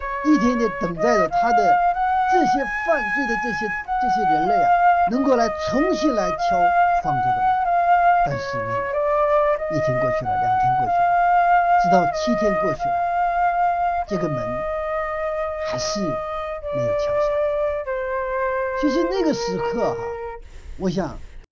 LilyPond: \new Staff \with { instrumentName = "flute" } { \time 4/4 \tempo 4 = 94 cis''4. dis''8 f''4 fis''4 | gis''2 fis''4 f''4 | dis''2 f''4 fis''4 | f''4 cis''4 d''4 dis''4 |
fis''4 f''2 dis''4 | f''2 dis''2~ | dis''2 d''2 | c''2 ais'2 | }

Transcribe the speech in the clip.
一天天等待着他的这些犯罪的这些这些人类啊，能够来重新来敲放着的门，但是没有。一天过去了，两天过去了，直到七天过去了，这个门还是没有敲响。其实那个时刻哈，我想